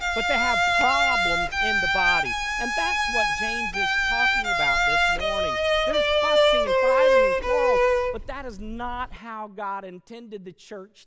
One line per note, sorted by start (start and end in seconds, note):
0.00 1.48 F5
1.51 2.24 G5
2.24 3.72 G#5
3.73 4.43 G5
4.43 5.18 F5
5.19 5.93 D#5
5.93 6.66 D5
6.66 7.40 C5
7.42 8.16 B4